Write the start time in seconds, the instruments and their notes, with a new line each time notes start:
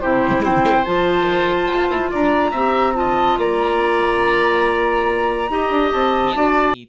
0.00 bassoon C3, clarinet E4, oboe G4, flute C5
0.43 bassoon C4, oboe C5, flute G5
0.84 bassoon F3, clarinet F4, flute A5
1.69 bassoon F4
1.89 bassoon E4
2.10 bassoon D4, oboe D5, flute A#5
2.51 bassoon C4, clarinet G4, oboe E5
2.94 clarinet F4, oboe D#5, flute A5
3.38 bassoon A#3, oboe D5, flute A#5
5.49 bassoon D#4, clarinet G4, oboe D#5
5.69 bassoon D4
5.92 bassoon C4, flute A5
6.34 bassoon D4, clarinet F#4, oboe D5